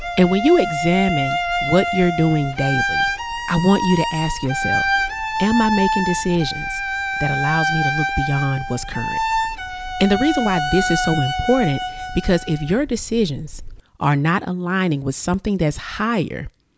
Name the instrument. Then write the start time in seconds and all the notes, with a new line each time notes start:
violin
0.00 F5
2.55 G5
3.18 A#5
4.48 G5
5.09 A5
6.39 G5
8.93 A5
9.57 F#5